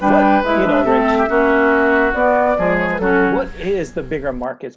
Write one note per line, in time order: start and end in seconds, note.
0.00 0.42 G3
0.00 0.43 D4
0.00 0.85 B4
0.00 0.44 G5
0.42 0.83 G#3
0.42 0.63 E4
0.42 2.13 E5
0.63 0.85 D4
0.83 1.26 A3
0.83 1.27 C4
0.83 1.17 A4
1.18 1.28 G4
1.27 2.13 A#3
1.27 2.13 C#4
1.27 2.57 F#4
2.13 2.56 B3
2.13 2.57 B3
2.13 2.77 D5
2.57 2.99 F3
2.57 3.00 G#3
2.57 3.01 G#4
2.78 2.89 C#5
2.91 2.98 B4
2.98 3.42 F#3
2.98 3.43 C#4
2.98 3.44 F#4
2.98 3.41 A4